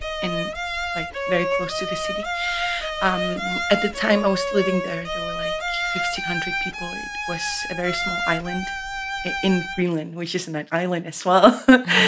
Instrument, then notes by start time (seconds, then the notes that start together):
violin
0.01 D#5
0.54 F5
1.13 C#5
1.69 D#5
2.24 F5
2.80 D#5
3.36 F5
3.93 C#5
5.04 D#5
5.60 F5
6.16 G5
6.73 G#5
7.83 F5
8.44 G5